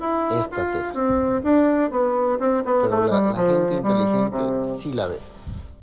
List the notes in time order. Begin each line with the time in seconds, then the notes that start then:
0.00 E4
0.51 F4
0.94 C4
1.43 D4
1.90 B3
2.39 C4
2.64 B3
2.90 A3
3.09 G3
3.35 F3
3.82 G3
4.30 C3